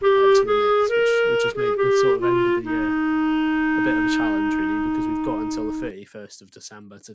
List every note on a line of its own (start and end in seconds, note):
0.01 0.45 G4
0.45 0.88 G#4
0.88 1.54 A#4
1.54 1.76 G#4
1.76 2.18 G4
2.18 2.62 F4
2.62 5.90 D#4